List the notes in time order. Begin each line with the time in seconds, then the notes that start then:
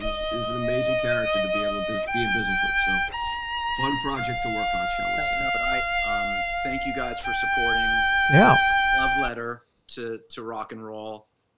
0.00 D#5
2.06 G5
3.11 A#5
4.16 F5
7.23 G5